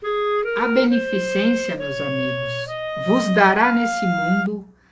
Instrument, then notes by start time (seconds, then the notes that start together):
clarinet
0.02 G#4
0.44 A#4
0.90 C5
1.79 C#5
2.67 D#5
3.61 F5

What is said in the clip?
A beneficência, meus amigos, vos dará nesse mundo